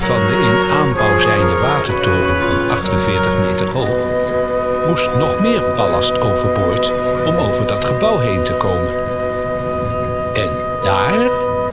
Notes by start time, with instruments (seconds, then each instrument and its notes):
0.00 bassoon F#3, clarinet F#4, oboe A#4, flute C#5
0.92 bassoon F3, clarinet G#4, oboe G#4
1.39 oboe A#4
1.86 bassoon C#3, clarinet F#4, oboe B4
2.38 clarinet F4
2.79 bassoon F#3, clarinet F#4, oboe A#4
3.75 bassoon B2, oboe B4, flute D#5
10.79 bassoon B3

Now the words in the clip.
van de in aanbouw zijnde watertoren van 48 meter hoog moest nog meer ballast overboord om over dat gebouw heen te komen. En daar